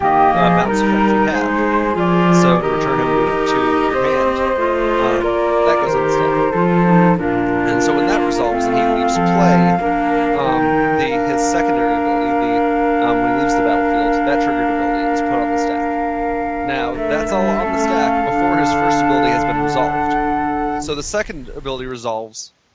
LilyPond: <<
  \new Staff \with { instrumentName = "flute" } { \time 4/4 \tempo 4 = 92 dis''4 ais'4 c''4 d''4 | dis''1 | d''4 c''2 ais'4~ | ais'4 f''2. |
g''4 f''2.~ | f''1~ | f''2 e''4. f''8~ | f''2 fis''2 | }
  \new Staff \with { instrumentName = "flute" } { \time 4/4 g'8 gis'8 ais'4 gis'2 | ais'2 c''2 | ais'2 a'4 f'4~ | f'2 a'4 ais'4~ |
ais'1~ | ais'1~ | ais'2. a'4~ | a'1 | }
  \new Staff \with { instrumentName = "clarinet" } { \time 4/4 ais4 dis'2 f'4 | g'2. f'4~ | f'4 g'4 f'8 dis'8 d'4~ | d'4 c'2 d'4 |
dis'4 d'2.~ | d'1~ | d'2. cis'4 | d'1 | }
  \new Staff \with { instrumentName = "cello" } { \time 4/4 dis8 f8 g4 gis4 f4 | dis4 dis'4 c'4 a4 | ais4 dis4 f4 ais,4 | ais4 a4 f4 ais4 |
dis4 ais2.~ | ais1~ | ais2 a8 g8 a4 | d1 | }
>>